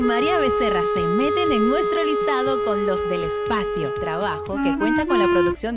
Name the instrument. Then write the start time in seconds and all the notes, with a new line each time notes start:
clarinet
0.00 G#4
4.52 C#4
4.77 D#4
5.06 F4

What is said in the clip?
María Becerra se meten en nuestro listado con los del espacio, trabajo que cuenta con la producción